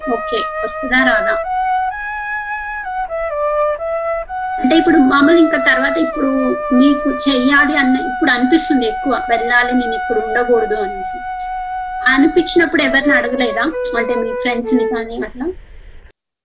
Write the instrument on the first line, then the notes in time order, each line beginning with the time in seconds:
flute
0.00 D#5
0.97 E5
1.43 F#5
1.90 G#5
2.83 F#5
3.08 E5
3.29 D5
3.78 E5
4.26 F#5
5.18 E5
6.12 D5
7.54 F#5
12.75 E5
12.99 D5
13.22 C#5
13.71 B4
14.62 A4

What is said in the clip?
ఓకే వస్తుందా రాదా? అంటే ఇప్పుడు మామూలు ఇంకా తర్వాత ఇప్పుడు మీకు చెయ్యాలి అన్న ఇప్పుడు అనిపిస్తుంది ఎక్కువ వెళ్ళాలి నేను ఇక్కడ ఉండకూడదు అనేసి. అనిపించినప్పుడు ఎవరిని అడగలేదా? అంటే మీ ఫ్రెండ్స్ని కానీ అట్లా?